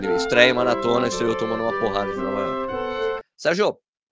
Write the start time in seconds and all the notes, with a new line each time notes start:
0.00 A3 C4 A4 F5
0.30 D4 B4
0.54 G3 E4 C5 E5
0.83 C4
1.09 F#3 A4 D5
1.65 G3 G4 B4
2.14 C4 C5 E5
2.67 B3 A4 F#5
2.96 A3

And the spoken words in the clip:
Estreia em maratona, estreou tomando uma porrada de Nova York. Sérgio,